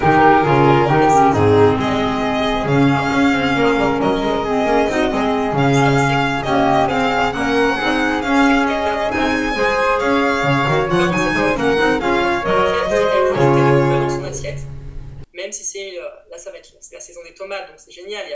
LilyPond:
<<
  \new Staff \with { instrumentName = "violin" } { \time 4/4 \tempo 4 = 135 ais'2. gis'4 | dis''2 f''2~ | f''4 dis''2.~ | dis''8 f''2 dis''4 f''8~ |
f''8 fis''2 f''4 dis''8~ | dis''8 gis''2 f''4.~ | f''8 fis''8 gis''4 fis''4 f''4 | dis''2 cis''2 | }
  \new Staff \with { instrumentName = "flute" } { \time 4/4 g'4 gis'4 g'4 dis'4 | gis'1 | ais'2 gis'4 fis'8 gis'8~ | gis'2~ gis'8 g'4 gis'8~ |
gis'8 ais'4 gis'2~ gis'8~ | gis'4. c''4 cis''4.~ | cis''4. c''8 ais'4 gis'8 cis''8~ | cis''4 c''4 gis'2 | }
  \new Staff \with { instrumentName = "clarinet" } { \time 4/4 dis'4 f'4 dis'8 cis'8 c'4~ | c'2 cis'2~ | cis'2 c'8 cis'8 dis'8 c'8~ | c'8 cis'2 ais4 c'8~ |
c'8 cis'4 dis'4 cis'4.~ | cis'8 dis'4 gis'2~ gis'8 | fis'8 f'8 dis'4 cis'8 dis'8 f'4 | ais'4 gis'8 fis'8 f'2 | }
  \new Staff \with { instrumentName = "double bass" } { \time 4/4 dis4 cis4 dis4 gis,4 | gis2 cis4 cis'8 c'8 | ais8 gis8 fis8 gis4 ais8 c'8 gis8~ | gis8 cis2 cis'4 c'8~ |
c'8 ais4 c'4 cis'4.~ | cis'8 c'4 gis4 cis'4 cis8 | dis8 f8 fis8 gis8 ais8 c'8 cis'4 | fis4 gis4 cis2 | }
>>